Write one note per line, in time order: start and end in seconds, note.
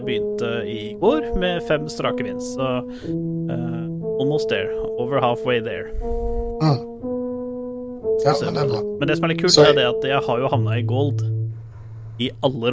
0.00 1.00 G#3
1.05 2.00 A#3
2.00 3.00 B3
3.04 4.00 E3
4.00 6.00 A3
6.00 7.00 A#3
7.01 8.01 B3
8.02 8.50 A3
8.50 9.00 G#3
9.02 9.52 E3
9.52 10.52 A3
10.52 11.52 A2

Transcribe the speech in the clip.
begynte i går med fem strake vinst, så eh, almost there. Over halfway there. Mm. Ja, men det er bra. Men det som er litt kult, Så- er det at jeg har jo havna i gold i alle